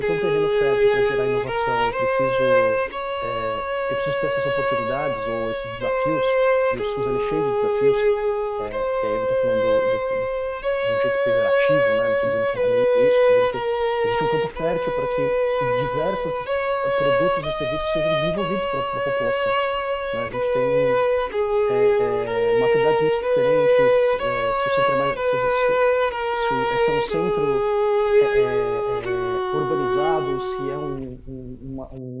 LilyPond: \new Staff \with { instrumentName = "violin" } { \time 4/4 \tempo 4 = 62 gis'4. ais'8 c''4 cis''4~ | cis''2 c''4 gis'4~ | gis'4 c''2 cis''4~ | cis''4 b'4 ais'4 b'4~ |
b'4 cis''4 dis''4 cis''4~ | cis''4 b'4 gis'4 ais'4 | b'4 cis''4 b'4 ais'4 | gis'2 fis'2 | }